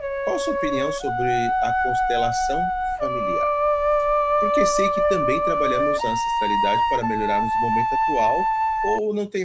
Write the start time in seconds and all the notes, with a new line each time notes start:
0.00 C#5
1.00 F#5
2.99 D5
5.98 A#5
7.00 A5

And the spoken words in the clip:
Qual a sua opinião sobre a constelação familiar? Porque sei que também trabalhamos a ancestralidade para melhorarmos o momento atual, ou não tem